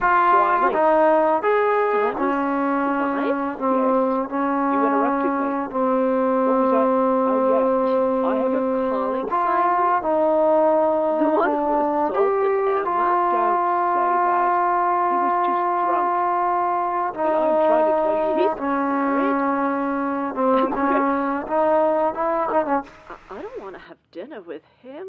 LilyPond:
\new Staff \with { instrumentName = "trombone" } { \time 4/4 \tempo 4 = 84 f'4 dis'4 gis'4 cis'4~ | cis'4 c'4 cis'2 | c'1~ | c'4 f'4 dis'2 |
d'4 g'4 f'2~ | f'1 | dis'2 cis'2~ | cis'8 c'8 cis'4 dis'4 e'8 dis'16 cis'16 | }